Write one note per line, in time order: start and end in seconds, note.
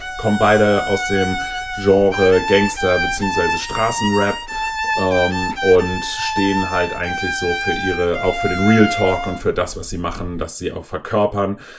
0.00 2.10 F#5
2.10 2.31 G5
2.31 2.74 A5
2.76 3.19 G5
3.21 3.61 A5
3.61 4.47 A#5
4.47 5.10 A5
5.10 5.31 G5
5.31 5.52 A5
5.56 5.77 G5
5.78 7.02 A5
7.02 8.10 G5
8.14 9.42 F5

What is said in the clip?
kommen beide aus dem Genre Gangster beziehungsweise Straßenrap ähm, und stehen halt eigentlich so für ihre, auch für den Real Talk und für das, was sie machen, dass sie auch verkörpern.